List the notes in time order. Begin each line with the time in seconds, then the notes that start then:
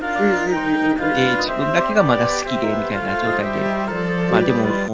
0.00 D4 F4 A#4 F5
0.47 D#4 G5
0.98 D4 F4 B4 F5
1.46 C4 G4 C5 E5
1.93 B3 D5
2.44 C4 C5 E5
2.69 B3
2.93 A3 F4 F5
3.40 G3 G4 E5
3.88 F3 A4 D5
4.40 G3 G4 B4
4.64 F4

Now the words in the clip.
うんうんうんうんうん。で、自分だけがまだ好きで、みたいな状態で。まあでも、